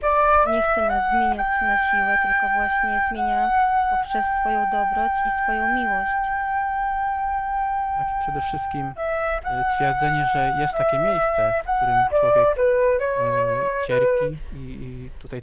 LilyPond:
\new Staff \with { instrumentName = "flute" } { \time 4/4 \tempo 4 = 134 d''4 e''4 fis''4 g''4~ | g''2. fis''4~ | fis''4 g''2.~ | g''1~ |
g''1 | e''4 fis''2. | e''2 fis''4 d''4 | b'4 cis''2 b'4 | }